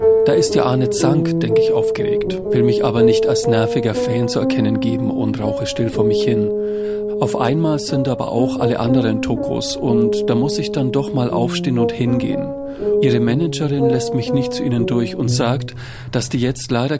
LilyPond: \new Staff \with { instrumentName = "tuba" } { \time 4/4 \tempo 4 = 122 a4 gis4 e4 a4 | gis8 fis8 gis4 a4 ais4 | b4 c'2 cis'4 | gis1 |
cis'4 c'8 ais8 c'4 cis'4 | gis2. f4 | ais8 c'8 cis'4 gis4 cis4 | ais4 b4 fis4 b,4 | }